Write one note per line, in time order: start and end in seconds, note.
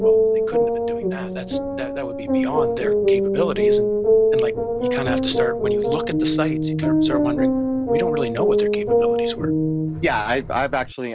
0.00 0.51 A3
0.51 1.01 A#3
1.01 1.50 F#3
1.50 2.27 C#4
2.27 2.52 C4
2.53 2.79 A#3
2.80 3.02 G#3
3.02 3.53 G3
3.56 4.03 G#3
4.03 4.54 A3
4.56 4.80 A#3
4.80 5.05 B3
5.05 5.31 C4
5.34 5.59 A#3
5.59 5.83 G#3
5.83 6.09 A#3
6.09 6.82 D#3
6.82 7.07 D#4
7.10 7.35 D4
7.36 7.87 C4
7.87 8.36 A#3
8.36 8.87 G#3
8.87 9.38 A#3
9.39 9.90 D#3